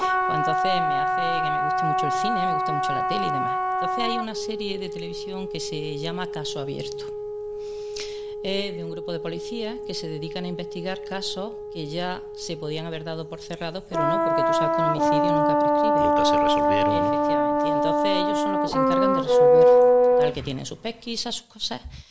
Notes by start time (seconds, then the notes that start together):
0.00 F#4
4.25 G#4
13.92 E4
14.96 D4
18.73 C4
19.25 B3